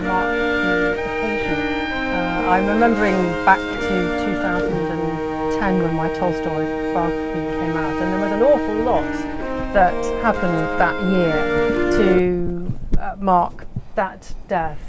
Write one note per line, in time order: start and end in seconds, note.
0.00 0.93 A#3
0.00 0.94 D4
0.00 1.88 A#4
0.00 0.96 F5
0.93 1.40 D#4
0.93 3.76 D#4
0.93 2.84 G5
1.43 1.89 D4
1.89 2.35 C4
1.89 3.77 C5
2.35 2.81 A#3
2.81 3.74 G#3
2.81 4.69 F5
3.77 4.70 A#3
3.77 4.72 D4
3.77 9.40 A#4
4.69 7.49 D#3
4.69 11.28 D#4
4.69 10.32 G5
7.49 8.89 D#4
8.92 9.39 D4
9.40 9.87 C4
9.40 11.28 C5
9.87 10.32 A#3
10.32 11.26 G#3
10.32 12.19 F5
11.27 12.19 A#3
11.27 12.19 D4
11.27 11.73 A#4
11.73 12.19 F4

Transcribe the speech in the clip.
mark the occasion. Uh, I'm remembering back to 2010 when my Tolstoy biography came out, and there was an awful lot that happened that year to uh, mark that death.